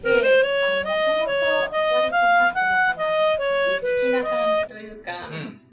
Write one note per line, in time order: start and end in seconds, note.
0.03 0.22 A#4
0.22 0.42 C5
0.42 0.84 C#5
0.84 1.26 D#5
1.26 1.69 C#5
1.71 2.11 D#5
2.11 2.53 F5
2.53 2.95 F#5
2.96 3.38 D#5
3.38 3.80 C#5
3.82 4.22 B4
4.22 4.65 D#5